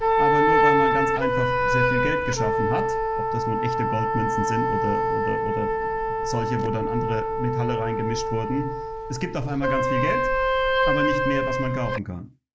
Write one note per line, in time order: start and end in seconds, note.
0.00 1.20 A4
1.20 2.36 B4
2.36 9.56 A4
9.61 11.98 C5